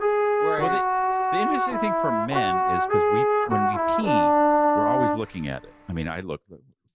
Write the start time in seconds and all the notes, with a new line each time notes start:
0.00 G#4
0.60 F#4
1.71 E4
2.34 F#4
2.89 G#4
3.50 F#4
3.74 E4
4.04 D4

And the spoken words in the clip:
whereas The interesting thing for men is because we when we pee, we're always looking at it. I mean, I look